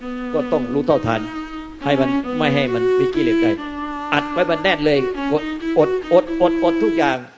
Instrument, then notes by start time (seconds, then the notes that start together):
viola
0.00 B3
0.88 D#4
1.81 C#4
2.23 B3
2.66 F#4
3.14 E4
3.57 D4
4.95 F#4
5.14 C#4
5.37 D#4
5.61 E4
5.79 F#4
6.02 D#4
6.28 E4